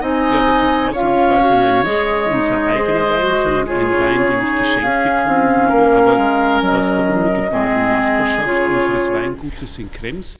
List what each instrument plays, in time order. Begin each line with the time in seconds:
0.00 bassoon C4, clarinet D#4, oboe D#5, flute G#5
0.91 bassoon C#4, clarinet F4, oboe C#5, flute F5
1.38 clarinet F#4
1.84 bassoon G#3, clarinet G#4, flute D#5
2.29 clarinet D#4
2.74 clarinet G#4, oboe C5
3.20 clarinet F#4
3.66 clarinet F4, oboe G#4, flute C#5
3.90 bassoon C#3
4.34 clarinet D#4
4.80 clarinet C#4, bassoon C#4, flute F5
5.27 bassoon C4
5.68 bassoon A#3, oboe A#4
6.17 bassoon G#3
6.61 bassoon F#3, flute D#5
7.49 bassoon G#3, clarinet C4, oboe G#4
8.44 bassoon C#3, clarinet F4, flute C#5